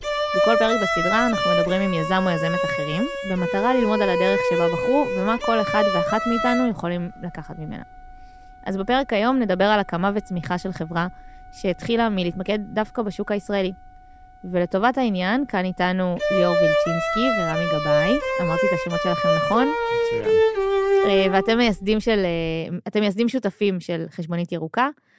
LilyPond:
\new Staff \with { instrumentName = "violin" } { \time 4/4 \tempo 4 = 89 d''4 e''4 d''8 cis''4.~ | cis''4 b'2. | d''4 e''4 fis''2~ | fis''1~ |
fis''1~ | fis''1 | d''4 e''4 d''4 c''4 | d''4 ais'4 a'8 g'4. | }